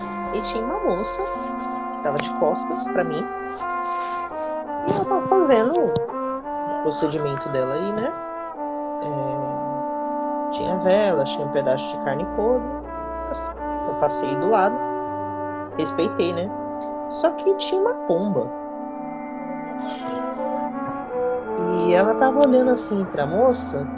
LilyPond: \new Staff \with { instrumentName = "trombone" } { \time 4/4 \tempo 4 = 84 f'1 | g'4 f'4 dis'8 d'8 c'4 | ais8 c'8 d'4 e'2 | d'1~ |
d'2 e'4 d'4~ | d'2 cis'4 d'4~ | d'1 | e'8 d'8 cis'8 b8 a2 | }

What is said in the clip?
E tinha uma moça que tava de costas pra mim. E ela tava fazendo o procedimento dela aí, né? É, tinha vela, tinha um pedaço de carne podre. Eu passei do lado, respeitei, né? Só que tinha uma pomba. E ela tava olhando assim pra moça, com